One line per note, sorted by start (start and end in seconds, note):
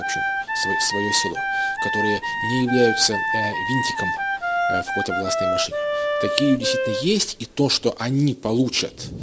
0.00 0.44 G5
0.47 0.89 A5
0.89 1.32 A#5
1.33 1.76 G5
1.76 2.20 A5
2.20 2.64 A#5
2.65 3.09 G5
3.10 3.52 A5
3.52 3.95 A#5
3.95 4.17 A5
4.17 4.39 G5
4.40 4.84 F5
4.85 5.07 G5
5.08 5.23 F5
5.23 5.66 E5
5.70 6.58 D5
6.61 7.04 C5